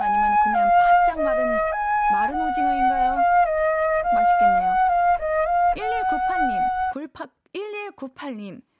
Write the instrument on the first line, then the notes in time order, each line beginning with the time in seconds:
flute
0.00 G#5
0.53 F5
1.15 D#5
1.72 G#5
2.31 F#5
3.16 F5
3.45 D#5
4.03 F5
4.59 F#5
4.89 F5
5.18 D#5
5.45 F5
5.79 F#5